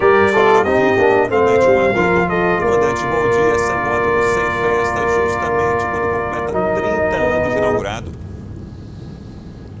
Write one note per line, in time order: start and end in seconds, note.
0.00 0.64 G3
0.00 0.33 G4
0.00 0.32 A#4
0.00 0.64 D5
0.32 0.66 F4
0.32 0.63 A4
0.63 0.97 C4
0.63 0.98 D#4
0.63 1.28 G4
0.63 1.29 D#5
0.98 1.30 A#3
0.98 1.28 D4
1.28 1.62 A3
1.28 1.93 C4
1.28 1.94 C5
1.28 2.29 F5
1.65 1.94 G3
1.94 2.59 F3
1.94 6.51 F4
1.94 2.26 A#4
2.29 2.61 A4
2.29 2.60 D#5
2.60 6.52 A#3
2.60 7.51 A#4
2.60 6.51 D5
6.51 7.17 F#3
6.51 7.81 D#4
6.51 7.81 D#5
7.19 7.81 B3
7.52 7.81 G#4